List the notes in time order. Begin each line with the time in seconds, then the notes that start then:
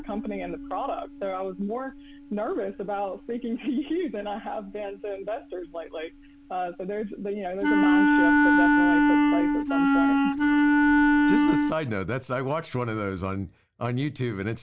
0.00 C#4
7.61 D4
9.66 C#4
10.36 D4